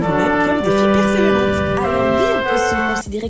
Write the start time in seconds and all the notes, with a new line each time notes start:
0.00 F#3 D4 A4 D5
0.62 G3 G4 B4
1.81 C4 C5 E5
2.43 B3 A4 F#5
2.74 A3